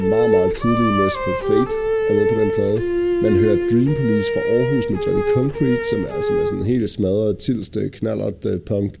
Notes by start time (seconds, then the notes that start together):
0.00 A4
0.60 D5
1.14 C5
1.41 G4
1.66 A4
2.76 F4
3.86 A#4
4.94 G#4
5.54 A#4
6.09 G#4